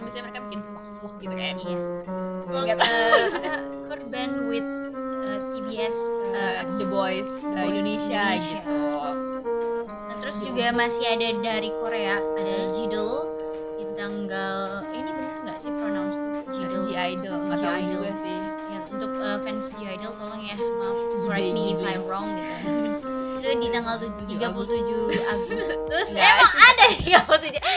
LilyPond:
\new Staff \with { instrumentName = "bassoon" } { \time 4/4 \tempo 4 = 73 gis4. fis8 f8 fis8 f8 dis8 | cis4 cis'4 c'4 ais4 | c'4 d'4 dis'8 d'8 c'8 ais8 | gis4 ais4 dis2~ |
dis2 dis'4 d'4 | c'4 d'4 dis'4 c'4 | gis4 ais4 dis4 dis'8 d'8 | c'8 ais8 gis4 ais4 dis4 | }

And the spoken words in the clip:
biasanya mereka bikin vlog-vlog gitu kan. iya so, Enggak eh, apa korban with eh, TBS eh, Eh, The? Boys, The Boys Indonesia, Indonesia. gitu. nah terus Di juga Umi. masih ada dari Korea ada Hmm. Jidol di tanggal eh, ini bener nggak sih pronounce tuh Jidol G Idol, nggak tahu juga sih. ya untuk uh, fans G Idol tolong ya maaf correct me if. I'm wrong gitu ya. itu di tanggal tu- 7 37 Agustus Nggak emang ada 37